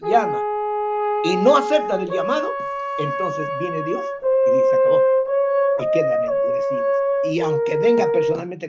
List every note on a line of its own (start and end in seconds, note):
0.01 2.09 G#4
2.09 4.19 C#5
4.22 5.26 C5
5.26 5.78 C#5
5.79 6.27 D#5
6.27 7.33 C#5
7.37 8.40 A#4